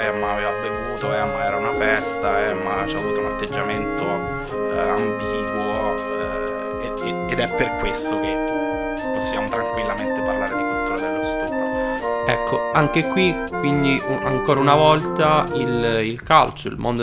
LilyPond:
<<
  \new Staff \with { instrumentName = "trumpet" } { \time 4/4 \tempo 4 = 120 dis''2 f''2~ | f''4 dis''2 f''4~ | f''4 dis''2.~ | dis''2 f''2 |
g''2 a''4 ais''4 | a''4 f''4 g''4 a''4 | ais''4. g''4. f''4 | d''4 c''4 a'4 ais'4 | }
  \new Staff \with { instrumentName = "horn" } { \time 4/4 c''2 cis''4 gis'4 | ais'2 gis'2~ | gis'1~ | gis'2. ais'4~ |
ais'2 c''4 d''4 | c''4 ais'2 c''4 | d''2 c''8 ais'8 a'4 | g'2 f'2 | }
  \new Staff \with { instrumentName = "trombone" } { \time 4/4 gis'2. cis'4~ | cis'2 c'4 cis'4~ | cis'4 c'2.~ | c'2. d'4 |
dis'2. f'4 | dis'4 f'4 dis'2 | f'2 e'4 f'8 e'8 | d'4 e'4 c'4 ais4 | }
  \new Staff \with { instrumentName = "tuba" } { \time 4/4 gis2 cis4 cis'8 c'8 | ais8 gis8 fis8 dis8 gis4 cis8 dis8 | f8 cis8 gis2.~ | gis2 f4 ais4 |
dis'4 d'4 c'4 ais4 | c'4 d'4 dis'4 c'4 | ais2 c'4 f4 | g4 c4 f4 d4 | }
>>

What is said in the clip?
eh, ma aveva bevuto, eh, ma era una festa, eh, ma c'ha avuto un atteggiamento eh, ambiguo eh, ed è per questo che possiamo tranquillamente parlare di cultura dello stupro. Ecco, anche qui quindi un- ancora una volta il, il calcio, il mondo